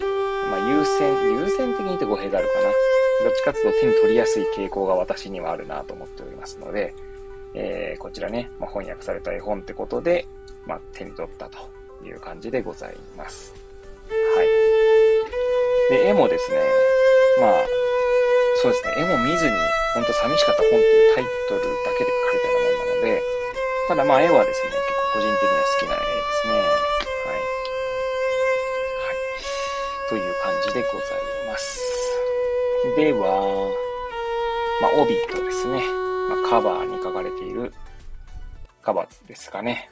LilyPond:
\new Staff \with { instrumentName = "violin" } { \time 4/4 \tempo 4 = 51 g'2 c''4 a'4 | g'1~ | g'1 | a'4 b'4 c''4 b'4 |
e''4 d''8 a'8 b'2 | c''4 cis''4 d''4 c''4~ | c''4 cis''2 b'4~ | b'4 ais'4 fis'2 | }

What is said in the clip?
まあ優先、優先的にって語弊があるかな。どっちかというと手に取りやすい傾向が私にはあるなと思っておりますので、えーこちらね、まあ、翻訳された絵本ってことで、まあ、手に取ったという感じでございます。はい。で、絵もですね、まあ、そうですね、絵も見ずに、ほんと寂しかった本っていうタイトルだけで描いたようなもんなので、ただまあ絵はですね、結構個人的には好きな絵ですね。はい。という感じでございます。では、まあ帯とですね、まあカバーに書かれている、カバーですかね。